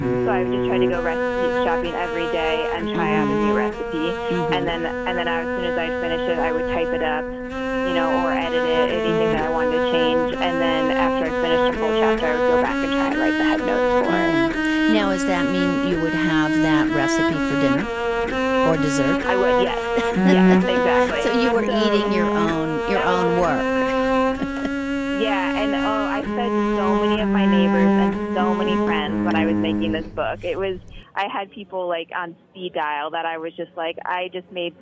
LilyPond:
\new Staff \with { instrumentName = "cello" } { \time 4/4 \tempo 4 = 64 b,4 b4 ais4 gis4 | ais4 b2. | c'4 b8 a8 b4 c'4 | b8 a8 b8 cis'8 dis'8 b8 e'8 dis'8 |
cis'4 dis'4 e'8 cis'8 ais8 c'8 | cis'8 b8 ais8 fis8 b8 ais8 gis4 | ais4 c'4 cis'2 | gis4 g4 gis4 gis,4 | }